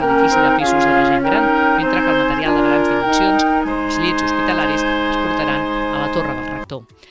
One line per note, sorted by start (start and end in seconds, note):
0.00 0.30 A#3
0.00 0.31 C#4
0.00 0.59 A#4
0.00 0.59 G5
0.30 0.59 C4
0.30 0.61 D#4
0.59 1.80 C#4
0.59 1.23 F4
0.59 1.20 G#4
0.59 1.20 F5
1.23 2.42 D#4
1.23 1.81 A#4
1.23 1.83 G5
1.81 2.43 C4
1.81 2.42 C5
1.81 3.02 G#5
2.42 3.05 D4
2.42 3.03 F4
2.42 3.66 A#4
3.02 6.64 D#4
3.02 3.65 D#4
3.02 3.62 G5
3.63 6.64 G#3
3.63 6.64 C5
3.63 6.64 G#5